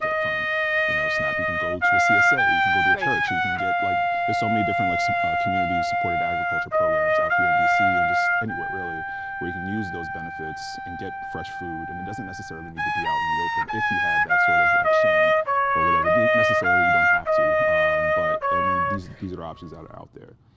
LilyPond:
\new Staff \with { instrumentName = "trumpet" } { \time 4/4 \tempo 4 = 101 dis''2. f''4 | g''4 gis''8 fis''8 f''2~ | f''2.~ f''16 dis''8.~ | dis''16 f''2 g''4.~ g''16~ |
g''1~ | g''4. gis''8 ais''4 gis''4 | f''4 dis''4 cis''4 dis''4 | f''4 dis''2 cis''4 | }